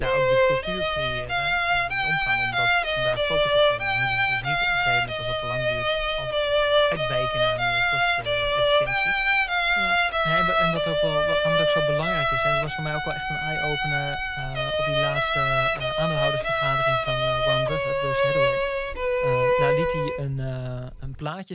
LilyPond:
\new Staff \with { instrumentName = "violin" } { \time 4/4 \tempo 4 = 95 c''4 dis''4 f''4 g''4 | f''8 dis''8 d''4 g''4 f''4 | dis''2 d''4 dis''4 | f''4 d''4 g''4 f''4 |
e''4 d''2 e''4 | fis''2. dis''4 | e''4 dis''4 e''4 dis''4 | cis''2 b'2 | }